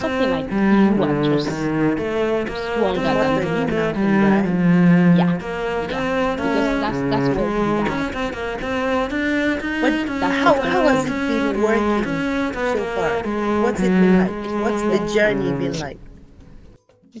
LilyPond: \new Staff \with { instrumentName = "cello" } { \time 4/4 \tempo 4 = 122 c'4 g4 d4 dis4 | a4 ais4 c'4 ais8 a8 | g4 f2 ais4 | c'4 cis'4 cis4 gis4 |
cis'8 c'8 ais8 c'4 d'4 dis'8~ | dis'8 cis'4 c'4 cis'4 gis8~ | gis8 cis'4 b8 ais4 gis4 | fis4 gis2 cis4 | }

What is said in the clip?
something like you are just stronger than than you do. right? Yeah, yeah, because Oh, that's that's what we lack. but That how how has it been working so far? What's it been like? it's What's the the journey been like? the